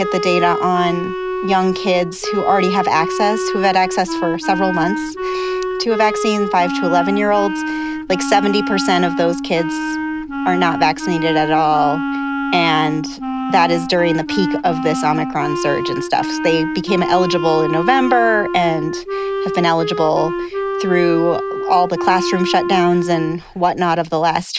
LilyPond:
\new Staff \with { instrumentName = "clarinet" } { \time 4/4 \tempo 4 = 82 gis'4 fis'2 gis'4 | fis'4. e'8 dis'4 fis'4 | gis'4 cis'4 dis'4 cis'4~ | cis'4 dis'4 cis'4 dis'4 |
cis'2 c'4 dis'8 d'8 | c'4 f'4 dis'4 f'4~ | f'2 g'4 gis'8 f'8 | g'2 f'2 | }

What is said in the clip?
at the data on young kids who already have access, who've had access for several months to a vaccine, 5 to 11 year olds, like 70% of those kids are not vaccinated at all. And that is during the peak of this Omicron surge and stuff. They became eligible in November and have been eligible through all the classroom shutdowns and whatnot of the last